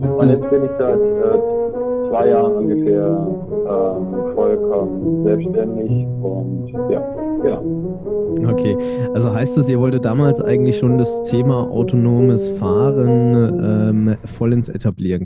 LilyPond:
\new Staff \with { instrumentName = "tuba" } { \time 4/4 \tempo 4 = 138 cis4 cis'4 gis4 ais4 | b4 gis4 dis4 e8 fis8 | gis8 ais8 fis8 b8 ais8 gis8 fis8 e8~ | e8 fis4 b,2 b8 |
cis'8 dis'8 b8 e8 fis8 gis8 e8 b8~ | b2.~ b8 ais8 | gis4 ais4 b4 fis4 | g4 gis4 ais4 f4 | }